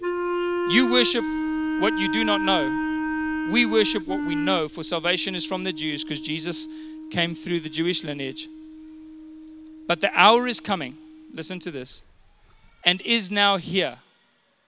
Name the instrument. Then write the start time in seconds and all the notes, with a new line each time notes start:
clarinet
0.00 F4
1.13 D#4
4.05 D4
4.59 D#4